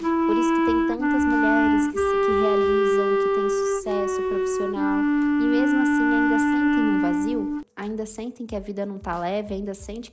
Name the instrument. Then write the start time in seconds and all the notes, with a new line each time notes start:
clarinet
0.00 E4
0.97 D4
1.93 G4
3.82 F#4
4.75 D4